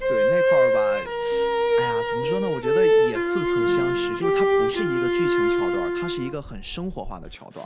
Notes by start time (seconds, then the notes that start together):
0.00 C5
1.05 A#4
2.62 A4
3.14 F4
4.20 G4
4.74 F4